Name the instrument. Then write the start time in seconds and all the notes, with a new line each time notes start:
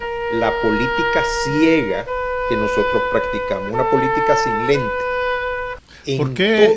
oboe
0.00 A#4
2.06 B4
3.72 A4
4.73 B4